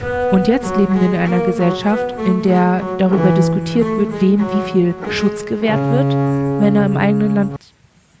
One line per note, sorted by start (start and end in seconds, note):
0.00 0.63 B3
0.63 0.94 F#3
0.94 1.26 G#3
1.27 1.58 A#3
1.58 1.89 F#3
1.89 2.17 B3
2.17 2.49 A3
2.50 2.79 G#3
2.79 3.11 F#3
3.16 3.79 E3
3.80 4.10 A3
4.10 4.39 G#3
4.39 5.02 F#3
5.05 5.68 G#3
5.68 7.56 C#3